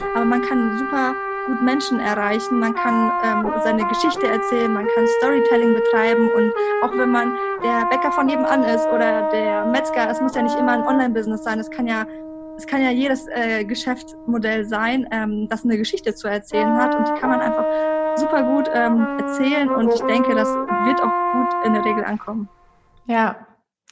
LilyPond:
\new Staff \with { instrumentName = "trombone" } { \time 4/4 \tempo 4 = 87 g'1 | f'4 dis'8 f'8 g'4 ais'4~ | ais'4. gis'8 g'4 f'4 | dis'2. d'4 |
dis'1~ | dis'1 | d'4 dis'2~ dis'8 cis'8~ | cis'8 c'16 ais16 c'4 f'2 | }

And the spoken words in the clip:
Aber man kann super gut Menschen erreichen, man kann ähm, seine Geschichte erzählen, man kann Storytelling betreiben und auch wenn man der Bäcker von nebenan ist oder der Metzger, es muss ja nicht immer ein Online-Business sein, es kann ja es kann ja jedes äh, Geschäftsmodell sein, ähm, das eine Geschichte zu erzählen hat und die kann man einfach super gut ähm, erzählen und ich denke, das wird auch gut in der Regel ankommen. Ja,